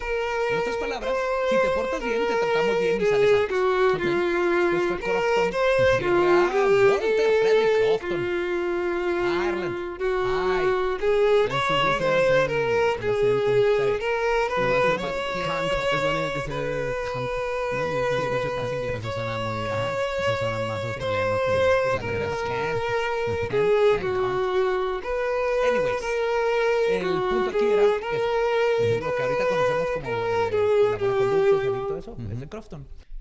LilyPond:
\new Staff \with { instrumentName = "violin" } { \time 4/4 \tempo 4 = 60 ais'4 c''4 ais'4 gis'8 fis'8 | f'4 ais'8 c''8 f'8 g'8 a'4 | f'2 fis'4 gis'8 cis''8 | c''8 ais'8 gis'4 ais'8 b'8 cis''4~ |
cis''8 b'2~ b'8 cis''4~ | cis''4 c''4 ais'4. gis'8 | fis'4 b'4 ais'4 fis'8 gis'8 | ais'4 b'4 ais'8 gis'8 g'4 | }